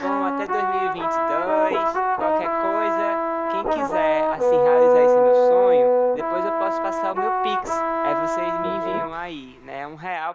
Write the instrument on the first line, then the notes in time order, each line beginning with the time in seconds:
trombone
0.00 C#4
0.48 F#4
1.00 E4
1.46 D#4
1.73 E4
1.94 F#4
2.20 D#4
2.43 E4
3.67 D#4
3.77 C#4
3.90 D#4
4.37 B3
6.18 E4
7.15 F#4
7.66 E4